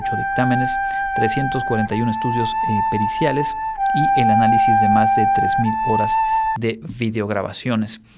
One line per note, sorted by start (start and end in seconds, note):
0.00 1.87 G5
1.90 3.76 A5
3.76 5.63 G5
5.63 6.56 A5